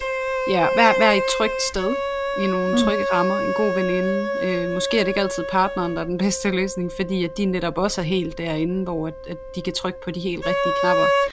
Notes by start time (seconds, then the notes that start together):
0.00 C5
1.77 C#5
6.09 C5
10.42 C#5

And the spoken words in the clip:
ja vær, vær i et trygt sted, i nogle mm. trygge rammer, en god veninde. Øh, måske er det ikke altid partneren, der er den bedste løsning, fordi at de netop også er helt derinde, hvor at, at de kan trykke på de helt rigtige knapper.